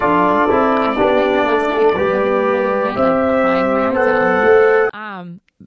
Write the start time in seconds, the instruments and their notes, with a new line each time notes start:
0.00 tuba D4, trombone F4, horn A4, trumpet D5
0.49 tuba C4, trombone E4
0.96 tuba B3, trombone D4, horn G4
1.46 tuba A3, horn A4
1.95 tuba G3, trombone G4, horn B4
2.95 tuba C4, horn C5, trumpet E5
3.92 tuba B3, trombone A4, trumpet F#5
4.44 tuba A3